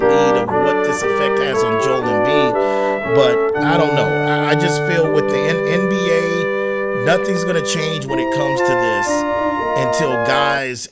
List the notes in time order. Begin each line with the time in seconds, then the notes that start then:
0.00 G3 A#3 D4 G4
0.48 F#3 D4 A4 D5
0.98 G3 G4 A#4
1.51 A3 E4 A4 C#5
1.78 G4
1.99 B3 D4 F#4 D5
2.27 A3
2.51 G3 B4 E5
3.03 A3 C#4 A4
3.53 D3 D4 F#5
5.03 G3 B4 D5
5.53 G4
8.07 E4 C5 A#5
8.54 F4 A5
9.04 D4 D5 A#5
9.36 D#4
9.44 D4
9.59 A#3 D#5
10.09 D5 G#5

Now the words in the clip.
lead of what this effect has on Joel Embiid. But I don't know. I, I just feel with the N- NBA, nothing's going to change when it comes to this until guys,